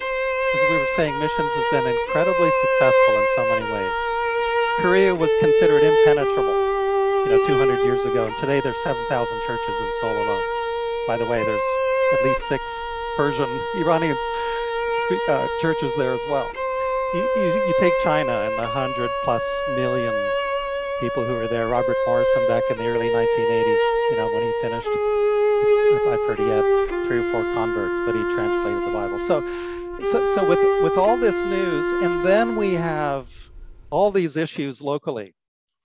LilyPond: \new Staff \with { instrumentName = "violin" } { \time 4/4 \tempo 4 = 58 c''4 ais'4 c''4. ais'8~ | ais'4 a'4 g'2 | ais'2. c''4 | ais'1 |
c''2 cis''2~ | cis''4 c''4 ais'2 | gis'4. g'8 f'2~ | f'4 g'4 f'2 | }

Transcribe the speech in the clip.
as we were saying, missions has been incredibly successful in so many ways. Korea was considered impenetrable, you know, 200 years ago, and today there's 7,000 churches in Seoul alone. By the way, there's at least six Persian Iranian uh, churches there as well. You, you, you, take China and the 100 plus million people who were there. Robert Morrison back in the early 1980s, you know, when he finished, he, I've heard he had three or four converts, but he translated the Bible. So so, so with, with all this news, and then we have all these issues locally,